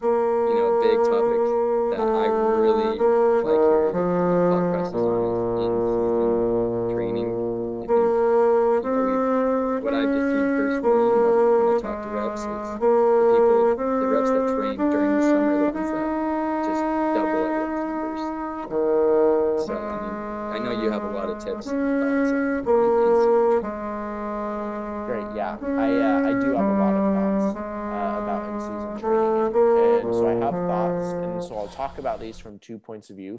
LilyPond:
\new Staff \with { instrumentName = "bassoon" } { \time 4/4 \tempo 4 = 61 ais2 a4 ais8 dis8 | f4 ais,2. | ais4 c'4 cis'4 ais4 | gis4 ais4 c'4 d'4 |
dis'2. dis4 | gis2 cis'4 ais4 | gis2 cis'4 g4 | gis4. a8 ais8 ais,8 f4 | }